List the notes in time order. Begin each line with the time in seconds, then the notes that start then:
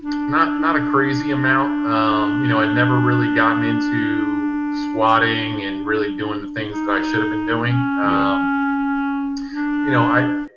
0.00 D4
6.69 D#4
7.64 C#4
9.52 D4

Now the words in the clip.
not not a crazy amount. Um, you know, I'd never really gotten into squatting and really doing the things that I should have been doing. Yeah. Um, you know, I